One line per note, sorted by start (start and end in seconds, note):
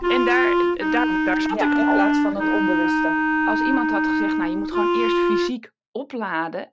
0.01 0.78 F4
0.78 1.57 D#4
1.58 2.35 D4
2.35 4.71 D#4
4.71 5.50 F4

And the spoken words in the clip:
En daar, daar, daar zat ik al. In plaats van het onbewuste. Als iemand had gezegd, nou, je moet gewoon eerst fysiek opladen.